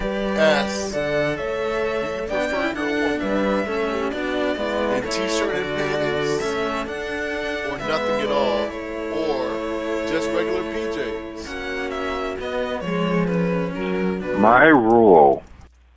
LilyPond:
<<
  \new Staff \with { instrumentName = "violin" } { \time 4/4 \tempo 4 = 131 d''2 fis''4 e''4~ | e''4 g''4 fis''4 e''4~ | e''4 d''2 cis''4 | d''2 e''4 fis''4~ |
fis''4 e''4 d''4 cis''4~ | cis''1~ | cis''4 fis''4 e''4 dis''4 | cis''4 b'4 ais'4 b'4 | }
  \new Staff \with { instrumentName = "horn" } { \time 4/4 b'2 d''4 cis''4~ | cis''4 d''4 a'4 b'4 | a'8 g'8 fis'4 e'4 a'4~ | a'1~ |
a'4 b'2 a'4~ | a'1~ | a'4 fis'2. | gis'2 fis'2 | }
  \new Staff \with { instrumentName = "cello" } { \time 4/4 g'2 a'2~ | a'4 d'8 e'8 d'2 | cis'4 d'4 b4 e'4 | fis'2 cis'4 d'4~ |
d'4 b4 e'2~ | e'1~ | e'4 cis'2 b4 | gis4 cis'2 d'4 | }
  \new Staff \with { instrumentName = "cello" } { \time 4/4 g2 d4 a4~ | a4 b8 cis'8 d'4 g4 | a4 b4 gis4 a4 | d2 a4 d'4~ |
d'4 gis2 a4~ | a1~ | a4 ais2 b4 | f2 fis4 b,4 | }
>>